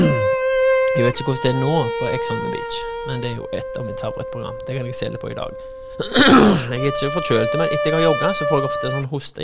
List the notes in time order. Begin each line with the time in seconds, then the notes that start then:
0.00 C5
1.14 A#4
3.39 C5
6.76 D5